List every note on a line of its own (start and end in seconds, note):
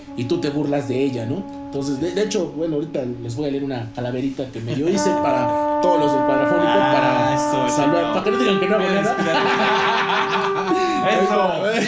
0.00 4.93 C#4
4.93 8.22 D4
8.22 10.67 G4
10.67 11.49 F#4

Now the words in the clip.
y tú te burlas de ella, ¿no? Entonces, de, hecho, bueno, ahorita les voy a leer una calaverita que me yo hice para todos los del cuadrafónico, ah, para salvar, para que no digan que no hago nada. eso,